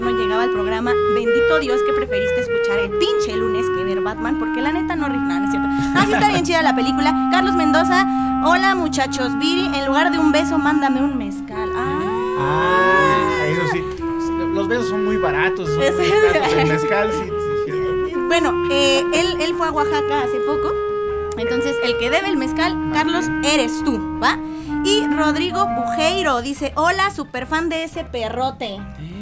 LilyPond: \new Staff \with { instrumentName = "clarinet" } { \time 4/4 \tempo 4 = 73 fis'4 gis'8 ais'8 gis'8 b'8 ais'8 gis'8 | fis'4 dis'4 cis'2 | c'2. cis'4~ | cis'2 fis'2~ |
fis'4 e'4 fis'4 gis'4 | a'4 gis'8 fis'8 f'2 | gis'2 ais'4 dis'4~ | dis'2 d'4 ais4 | }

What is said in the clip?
no llegaba al programa. Bendito Dios que preferiste escuchar el pinche lunes que ver Batman, porque la neta no rif- No, no es cierto. Ah, sí está bien chida la película. Carlos Mendoza, hola muchachos. Viri, en lugar de un beso, mándame un mezcal. Ah. Ah, eso sí. Los besos son muy baratos, son muy escasos. El mezcal, sí, sí, cierto. Bueno, eh, él, él fue a Oaxaca hace poco. Entonces, el que debe el mezcal, Más Carlos, bien. eres tú, ¿va? Y Rodrigo Bujeiro dice, hola, super fan de ese perrote.